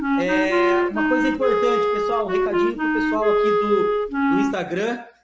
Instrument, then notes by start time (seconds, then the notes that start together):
clarinet
0.00 C#4
0.25 D#4
0.48 F4
0.91 D#4
1.39 G#4
2.25 F#4
2.49 F4
2.75 D#4
3.18 G#4
4.09 C#4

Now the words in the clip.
É, uma coisa importante, pessoal, um recadinho para o pessoal aqui do, do Instagram.